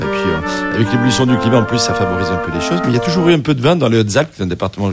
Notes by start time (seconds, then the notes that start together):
0.00 G3 G4 A#4 D5
0.39 F#3 D4 A4
0.82 G3 G4 A#4
1.25 A3 C4 F4 C5
1.64 A#3 D5
2.49 A3 C4 D#5
2.90 A#3 D5
3.12 C4 D#5